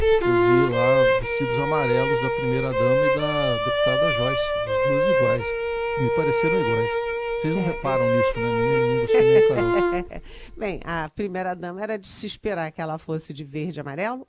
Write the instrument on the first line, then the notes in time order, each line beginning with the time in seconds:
violin
0.00 A4
0.21 F4
0.72 C5
1.22 A#4
2.71 C5
3.19 D5
4.66 C5
5.37 A#4
7.84 C5
8.34 A#4
9.07 A4
9.56 F4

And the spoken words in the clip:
Eu vi lá vestidos amarelos da primeira-dama e da deputada Joyce, as duas iguais. Me pareceram iguais. Vocês não é, reparam nisso, né? Nem, nem você nem a Carol. Bem, a primeira dama era de se esperar que ela fosse de verde e amarelo,